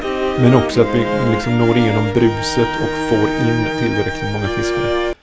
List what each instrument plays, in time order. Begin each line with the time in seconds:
0.00 cello C4, viola D#4, violin G4 D#5
0.36 cello A#3
0.72 cello G#3, violin C5 F5
1.44 cello A#3, viola D4, violin A#4
2.14 cello D#3, viola D#4, violin G5
4.43 cello A#3, viola F4, violin D5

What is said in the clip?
Men också att vi liksom når igenom bruset och får in tillräckligt många fiskare.